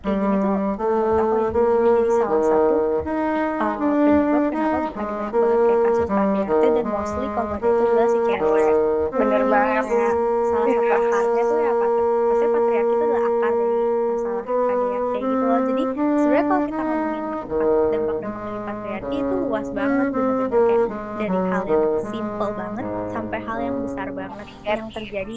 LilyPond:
\new Staff \with { instrumentName = "bassoon" } { \time 4/4 \tempo 4 = 79 g4 a4 ais4 dis4 | dis'4 d'4 dis'8 gis8 ais4 | g8 dis8 gis4 ais4 dis4 | c'4 ais2.~ |
ais2. b4 | c'4 d'4 dis'4 dis4 | gis4 cis4 cis'8 c'8 ais8 gis8 | fis8 dis8 gis4 gis,4 cis4 | }